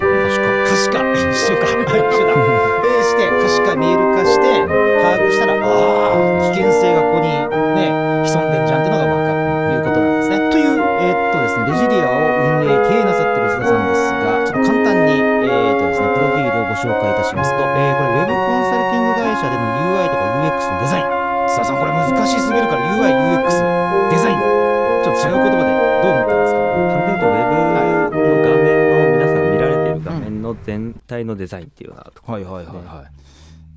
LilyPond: <<
  \new Staff \with { instrumentName = "trumpet" } { \time 4/4 \tempo 4 = 64 d''4 dis''4 f''4 d''4 | c''4 dis''4 f''2 | g''2~ g''8 fis''4 f''8~ | f''8 dis''4 f''4 fis''4 dis''8~ |
dis''8 f''4. fis''8 gis''4 ais''8~ | ais''8 gis''2 f''4. | g''4 gis''2 g''4 | f''2 dis''2 | }
  \new Staff \with { instrumentName = "horn" } { \time 4/4 b'4 c''2 ais'8 gis'8 | g'4 c''8 ais'8 c''4 ais'4~ | ais'1~ | ais'8 b'2 ais'4 gis'8~ |
gis'4. cis''8 c''8 cis''4.~ | cis''1~ | cis''8 c''4 ais'8 c''2~ | c''4 ais'8 gis'8 g'2 | }
  \new Staff \with { instrumentName = "trombone" } { \time 4/4 g'2 f'2 | dis'8 d'8 c'16 d'16 dis'4. d'4 | dis'2.~ dis'8 f'8~ | f'8 fis'4 gis'4 cis'4 dis'8~ |
dis'8 cis'8 c'8 cis'8 dis'8 f'4 fis'8~ | fis'8 f'2.~ f'8~ | f'8 e'8 f'2 dis'4~ | dis'4 d'4 ais2 | }
  \new Staff \with { instrumentName = "tuba" } { \time 4/4 g4 c'8 ais8 a4 ais8 b8 | c'8 ais8 gis8 g8 gis8 f8 ais4 | dis2~ dis8 dis'4 cis'8~ | cis'8 b4 gis4 ais4 c'8~ |
c'8 cis'2 cis4 fis8~ | fis8 cis'2. c'8 | ais8 c'8 f8 g8 gis8 ais8 c'8 ais8 | gis8 f8 ais4 dis2 | }
>>